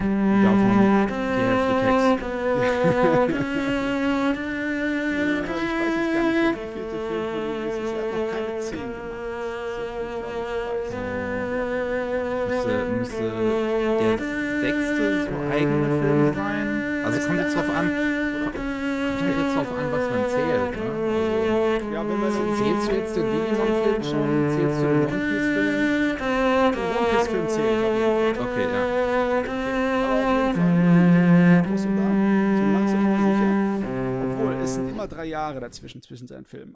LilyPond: \new Staff \with { instrumentName = "cello" } { \time 4/4 \tempo 4 = 55 g4 c'4 b4 cis'4 | d'4 e'4 a2 | ais2 b2 | a4 d'4 d4 d'4~ |
d'4 cis'4 b4 a4 | gis4 a4 d4 d'4 | c'8 ais8 a4 b4 c'4 | f4 g2 c4 | }